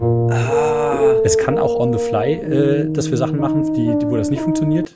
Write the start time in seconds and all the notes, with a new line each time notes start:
0.00 A#2
0.48 A#3
0.97 A3
1.49 A#3
2.42 D#3
3.38 D#4
3.86 D4
4.35 D#4